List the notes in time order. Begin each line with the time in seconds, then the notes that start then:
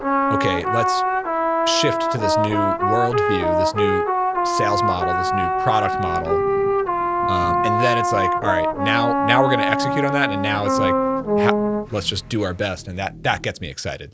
0.00 C#4
0.63 F#4
1.24 E4
2.18 D#4
2.51 E4
2.79 F#4
3.12 G#4
3.41 D#4
3.76 G#4
4.06 F#4
4.34 F4
5.00 F#4
6.26 G4
6.86 F4
8.44 D#4
8.75 C#4
10.62 C4
11.24 G#3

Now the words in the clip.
okay let's shift to this new worldview this new sales model this new product model. Um, and then it's like all right now now we're to execute on that and now it's like let's just do our best and that that gets me excited.